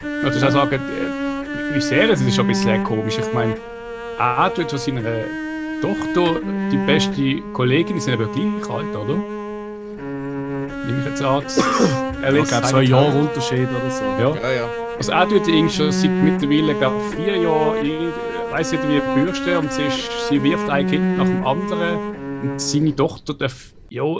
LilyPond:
\new Staff \with { instrumentName = "cello" } { \time 4/4 \tempo 4 = 84 d'4 cis'4 d'4 g4 | a4 ais2 dis'4~ | dis'4 g4 gis2~ | gis2 cis4 cis'4 |
c'4 cis'4 ais4 c'4 | ais4 gis4 fis4 gis4 | a4 ais4 c'4 cis'8 c'8 | ais8 gis8 fis4 gis4 cis4 | }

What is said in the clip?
also Ja. auch sagen, äh, wie sehr es ist schon ein bisschen komisch. Ich meine, er tut von seiner Tochter die beste Kollegin, die sind aber gleich alt, oder? Nehme ich jetzt an. Alice glaube, zwei Jahre Unterschied oder so. Ja. Ja, ja. Also er tut irgendwie schon seit mittlerweile, glaube vier Jahren, weiß nicht wie Bürste und sie, ist, sie wirft ein Kind nach dem anderen und seine Tochter darf ja